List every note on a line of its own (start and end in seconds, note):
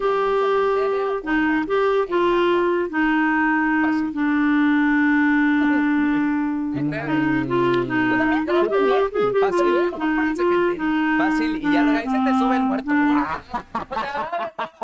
0.00 1.23 G4
1.23 1.65 D#4
1.66 2.08 G4
2.08 2.89 F4
2.89 4.12 D#4
4.12 7.02 D4
7.04 7.46 D#4
7.47 7.86 F4
7.86 8.46 D#4
8.46 8.67 F4
8.68 9.10 G4
9.11 9.32 G#4
9.32 9.49 G4
9.49 9.91 F4
9.97 10.35 D#4
10.35 10.75 F4
10.75 11.58 D#4
11.60 12.01 D4
12.02 12.83 C4
12.83 13.25 D4